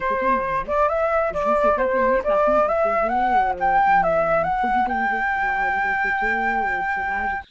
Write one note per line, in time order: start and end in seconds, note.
0.00 0.65 C5
0.67 0.88 D5
0.88 1.33 E5
1.33 1.78 D5
1.78 2.22 C5
2.23 2.68 D5
2.68 3.08 E5
3.08 3.53 F#5
3.59 4.03 G5
4.03 4.43 E5
4.43 4.88 F#5
4.88 7.43 G5